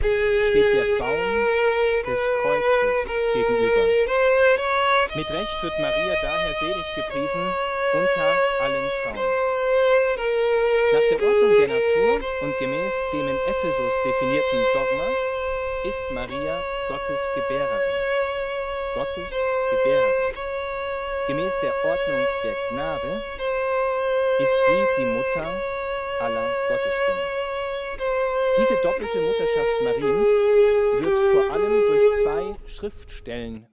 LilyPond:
\new Staff \with { instrumentName = "violin" } { \time 4/4 \tempo 4 = 59 gis'4 ais'4 b'4 ais'4 | c''8 cis''8 dis''2 cis''4~ | cis''4 c''4 ais'4 gis'8 ais'8 | c''1 |
cis''2. c''4 | cis''2. c''4~ | c''4 cis''2~ cis''8 c''8~ | c''8 ais'4 gis'4 g'8 gis'4 | }